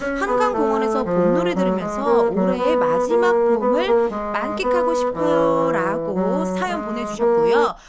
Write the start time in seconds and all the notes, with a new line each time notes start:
0.00 C#4
0.26 B3
0.52 A3
1.05 F3
1.55 F#3
1.79 G#3
2.04 A#3
2.35 F#3
2.57 B3
3.08 A#3
3.59 B3
3.86 A#3
4.09 G#3
4.61 B3
5.13 E3
6.14 F#3
6.67 G#3
7.17 A#3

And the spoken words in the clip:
한강공원에서 봄 노래 들으면서 올해의 마지막 봄을 만끽하고 싶어요. 라고 사연 보내주셨고요.